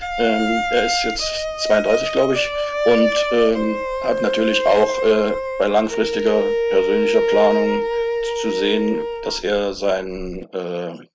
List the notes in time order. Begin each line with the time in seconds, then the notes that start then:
0.00 F5
1.19 D#5
2.34 D5
3.53 C5
5.88 A#4